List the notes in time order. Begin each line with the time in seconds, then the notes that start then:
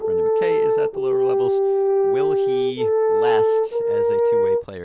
0.00 A4
0.93 G4
2.76 A4
3.71 A#4